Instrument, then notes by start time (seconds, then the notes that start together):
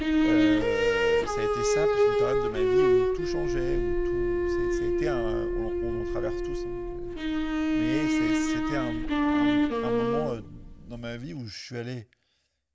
viola
0.00 D#4
0.61 A#4
1.25 G#4
2.54 F#4
3.17 F4
7.16 D#4
9.09 D4
9.70 A#3